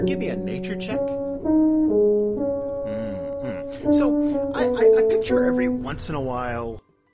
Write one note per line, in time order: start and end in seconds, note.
0.00 0.90 F#3
0.90 1.39 C#4
1.44 1.88 D#4
1.88 2.36 G#3
2.36 3.81 C#4
3.84 4.31 D4
4.31 4.55 C#4
4.57 4.78 B3
4.78 5.26 A3
5.29 5.77 B3